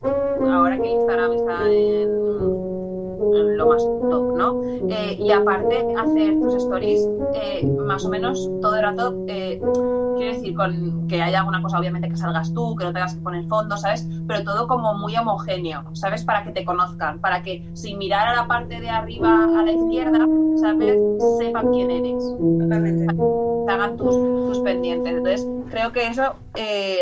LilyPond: \new Staff \with { instrumentName = "tuba" } { \time 4/4 \tempo 4 = 75 cis'8 c'8 ais4 gis4 fis4 | gis8 ais8 b4 fis8 gis8 ais8 dis'8 | b8 gis8 cis'8 cis8 fis2 | b4 e2.~ |
e1~ | e1 | e'4 dis'4 gis8 ais8 b4 | e4 ais4 b2 | }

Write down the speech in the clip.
ahora que Instagram está en, en lo más top, ¿no? Eh, y aparte, hacer tus stories más o menos todo el rato, quiero decir, con que haya alguna cosa, obviamente, que salgas tú, que no tengas que poner fondo, ¿sabes? Pero todo como muy homogéneo, ¿sabes? Para que te conozcan, para que sin mirar a la parte de arriba a la izquierda, ¿sabes? Sepan quién eres Totalmente. Hagan tus, tus pendientes. Entonces, creo que eso eh,